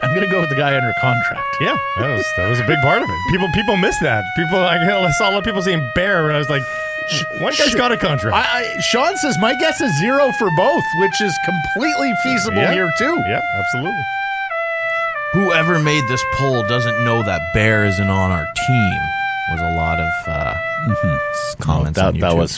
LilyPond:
\new Staff \with { instrumentName = "trumpet" } { \time 4/4 \tempo 4 = 89 dis''4 f''4 cis''4 dis''4 | f''8 b''8 gis''4 fis''4 f''4 | dis''1~ | dis''8 e''4 fis''4 gis''4 a''8~ |
a''8 g''4 f''4 e''4 f''8~ | f''8 g''4 e''4 d''4 c''8~ | c''8 d''4 e''2 f''8 | g''4 f''4 e''4 d''4 | }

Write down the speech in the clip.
I'm going to go with the guy under contract. Yeah, that was that was a big part of it. People people miss that. People I saw a lot of people saying Bear, and I was like, one guy's got a contract. I, I, Sean says my guess is zero for both, which is completely feasible yeah. here too. Yeah, absolutely. Whoever made this poll doesn't know that Bear isn't on our team. Was a lot of uh, s- comments. that on that YouTube. was